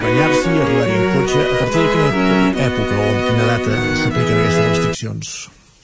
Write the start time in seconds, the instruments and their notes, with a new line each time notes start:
0.00 cello B3, viola D#4, violin F#4 B4
0.41 cello A#3, viola C#4, violin C#5
0.64 violin G#4
0.85 cello F#3, viola F#4, violin A#4
1.25 cello B3, violin B4 D#5
1.47 cello A#3
1.67 cello G#3, violin E5
1.73 viola G#4
2.09 cello F#3, viola C#4, violin A#4
2.53 cello B3, viola B3, violin F#4 D#5
3.70 cello D#3, violin F#5
4.10 cello E3, violin G#4 E5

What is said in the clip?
banyar-s'hi, arribar-hi en cotxe. A partir de quina època o amb quina data s'apliquen aquestes restriccions?